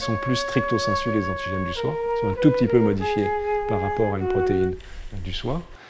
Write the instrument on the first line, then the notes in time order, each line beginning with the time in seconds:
flute
0.00 C#5
1.75 A#4
2.35 B4
2.65 A#4
2.99 G#4
4.16 F#4